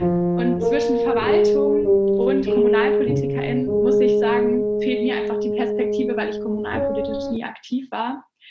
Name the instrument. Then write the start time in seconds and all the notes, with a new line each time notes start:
tuba
0.00 F3
0.60 A#3
1.22 G#3
1.84 G3
2.46 G#3
3.08 C#3
3.67 G#3
6.73 C#4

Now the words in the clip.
Und zwischen Verwaltung und KommunalpolitikerInnen muss ich sagen, fehlt mir einfach die Perspektive, weil ich kommunalpolitisch nie aktiv war.